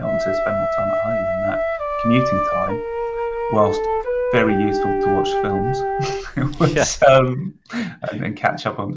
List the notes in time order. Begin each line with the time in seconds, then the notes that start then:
0.00 E5
1.79 D5
2.68 A#4
3.58 A4
4.04 B4
4.47 G4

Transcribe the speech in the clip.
I wanted to spend more time at home, and that commuting time, whilst very useful to watch films, was, yeah. um, and, and, catch up on.